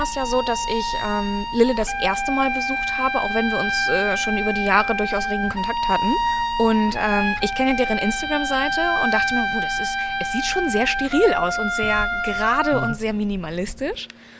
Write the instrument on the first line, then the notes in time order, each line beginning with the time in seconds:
oboe
0.00 A#5
1.86 G5
5.55 A#5
6.94 G#5
7.40 G5
11.10 F5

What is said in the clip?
es ja so, dass ich ähm, Lille das erste Mal besucht habe, auch wenn wir uns äh, schon über die Jahre durchaus regen Kontakt hatten. Und ähm, ich kenne ja deren Instagram-Seite und dachte mir, oh, das ist, es sieht schon sehr steril aus und sehr gerade mhm. und sehr minimalistisch.